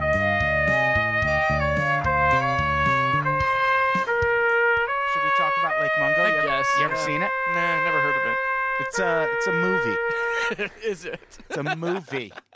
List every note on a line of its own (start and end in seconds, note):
0.00 1.60 D#5
1.60 2.00 C#5
2.05 2.40 C5
2.40 3.21 C#5
3.24 4.05 C5
4.07 4.87 A#4
4.87 5.68 C#5
5.68 6.46 D#5
6.46 6.87 C#5
6.90 8.93 C5
8.93 10.56 A#4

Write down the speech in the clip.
Should we talk about Lake Mungo? I you ever, guess. You ever seen it? Nah, never heard of it. It's a it's a movie. Is it? It's a movie.